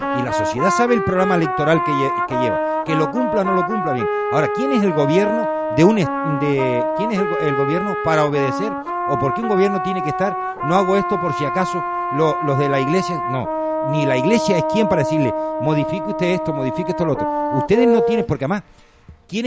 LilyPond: \new Staff \with { instrumentName = "trombone" } { \time 4/4 \tempo 4 = 105 cis'8 dis'8 f'8 g'8 gis'8 fis'8 f'4 | dis'4 cis'8 dis'8 f'8 fis'8 gis'4~ | gis'8 dis'2 cis'4 dis'8~ | dis'8 gis'2 cis'4 f'8~ |
f'8 fis'2 f'4.~ | f'2.~ f'8 dis'8~ | dis'1~ | dis'2 d'4 ais4 | }